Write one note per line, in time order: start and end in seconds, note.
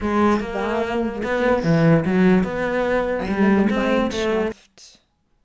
0.00 0.40 G#3
0.40 1.22 A#3
1.23 1.63 B3
1.63 2.04 E3
2.05 2.43 F#3
2.43 3.26 B3
3.27 3.68 G3
3.69 4.11 C4
4.11 4.52 A3